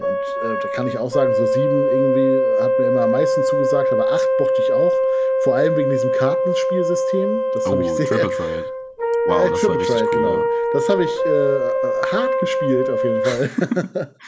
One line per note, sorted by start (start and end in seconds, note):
0.00 1.08 C#5
1.11 8.99 C5
8.99 11.16 A#4
11.16 13.34 C5